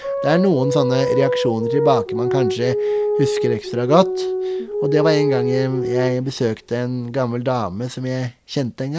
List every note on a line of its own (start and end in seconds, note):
0.00 0.52 C#5
0.52 1.55 B4
1.57 2.05 A#4
2.05 2.57 F#4
2.57 3.60 G#4
3.63 4.67 F#4
4.67 5.68 G#4
5.68 6.20 F#4